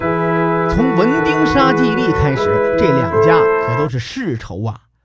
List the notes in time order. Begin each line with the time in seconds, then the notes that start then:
0.00 E3 E4 G#4 B4
0.78 F#4 A4
1.16 D#3
1.56 E3 G#4
1.93 F#3 A4
2.35 G#3 E4 B4
2.71 E3
3.10 A3 A4 C5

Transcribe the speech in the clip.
从文丁杀季历开始，这两家可都是世仇啊！